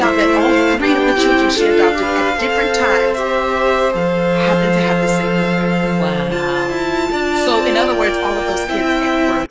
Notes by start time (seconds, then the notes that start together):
0.00 A3 E4 C5 E5
0.40 F5
0.78 B3 D4 G4 G5
1.15 C4 E4
1.55 D4 F4 A4 F5
1.94 G4
2.01 B4
2.37 C4 A4 C5
3.13 G4 E5
3.92 F3 A4 F5
6.31 F4 A5
6.69 E4
7.11 D4 D5
7.50 C4
7.91 A#3 G5
8.68 C4 E4 E5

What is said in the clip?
out that all three of the children she adopted at different times happened to have the same mother. Wow. So, in other words, all of those kids eh, were,